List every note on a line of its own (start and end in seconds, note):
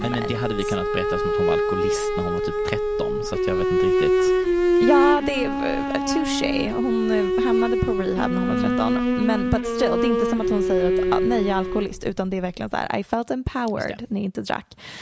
0.00 3.33 G#4
3.33 4.43 F#4
4.43 5.18 F4
5.19 6.67 C#4
6.70 8.16 F#4
8.16 9.63 B3
9.63 10.37 A#3
10.38 11.86 F#3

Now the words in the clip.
Nej, men det hade vi kunnat berätta som att hon var alkoholist när hon var typ 13, så att jag vet inte riktigt. Ja, det är eh, touché. Hon eh, hamnade på rehab när hon var Mm. 13. Men but still, det är inte som att hon säger att ah, nej, jag är alkoholist, utan det är verkligen så här, I felt empowered när jag inte drack.